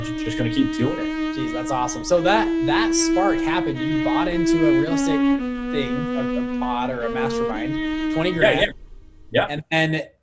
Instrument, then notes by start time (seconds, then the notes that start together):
viola
0.00 D#4
2.18 E4
3.75 D#4
4.33 E4
4.87 C#4
5.38 B3
7.02 A#3
7.54 D#4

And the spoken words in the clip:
just going to keep doing it. Geez, that's awesome. So that that spark happened. You bought into a real estate thing, a, a pod or a mastermind, twenty grand. Yeah, yeah. yeah. And then